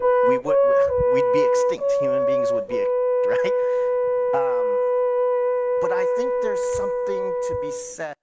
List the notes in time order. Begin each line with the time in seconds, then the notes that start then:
0.00 B4
0.45 C#5
0.88 B4
1.77 C#5
2.68 B4